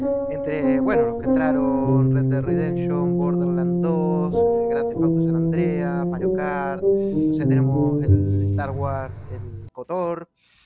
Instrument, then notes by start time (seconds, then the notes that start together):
tuba
0.00 C#4
0.61 C4
0.92 A#3
1.25 C4
1.84 C3
2.46 F3
4.32 A#3
4.95 E3
5.55 F3
6.20 F#3
6.81 G3
7.12 D#3
7.43 C3
7.72 D3
8.06 G2